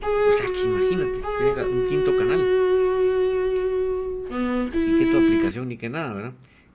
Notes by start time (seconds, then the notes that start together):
0.02 G#4
0.42 F#4
1.23 G#4
1.60 F#4
4.29 B3
4.73 E4